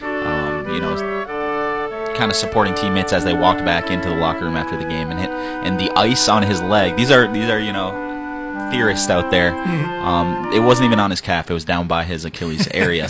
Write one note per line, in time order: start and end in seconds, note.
0.00 0.62 D4
0.00 0.65 F#4
0.00 0.64 A4
0.00 0.93 D5
0.62 1.25 G3
0.62 1.25 G4
0.62 0.96 B4
0.93 1.27 C#5
0.93 1.24 E5
1.24 1.90 D3
1.24 3.14 A4
1.24 1.90 D5
1.24 1.87 F#5
1.89 2.53 A3
1.89 2.50 C#5
1.89 2.52 E5
2.50 3.16 D3
2.50 3.14 D5
2.50 3.78 F#5
3.15 3.78 D4
3.15 4.40 A4
3.78 4.42 C#4
3.78 5.05 E4
3.78 4.41 E5
4.40 8.52 B3
4.40 9.14 B4
4.40 5.05 G#5
5.05 7.89 D#4
5.05 8.52 F#5
7.90 9.14 D4
8.52 9.15 G3
8.52 9.79 G5
9.14 9.79 C4
9.14 9.77 E4
9.14 10.42 C5
9.79 10.43 F3
9.79 11.04 F4
9.79 10.43 A5
10.42 11.04 D4
10.42 11.04 D5
10.42 11.04 A#5